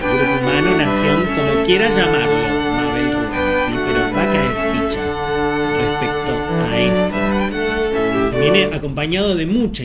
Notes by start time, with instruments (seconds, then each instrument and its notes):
0.00 cello B3, viola D4, violin B4 G5
0.18 viola C#4
0.42 viola D4, violin F#4 F#5
0.61 cello A3
0.83 cello G3, violin B4 E5
1.24 cello A3, viola C#4, violin A4
1.67 cello D3, viola D4, violin F#5
2.89 cello D4
3.27 cello B3, violin B4 G5
3.73 cello A3, violin F#4 F#5
4.10 cello G3, violin B4 E5
4.48 cello A3, viola C#4, violin A4
4.91 cello D3, viola D4, violin F#5
6.48 cello E3
6.68 cello F#3, violin D5
7.10 cello G3, violin B4 E5
7.31 violin F#5
7.40 violin G5
7.50 cello A3, violin A4 F#5
7.89 viola C#4, violin E5
7.96 cello A2
8.12 violin G4
8.32 cello D3, viola A3, violin F#4 D5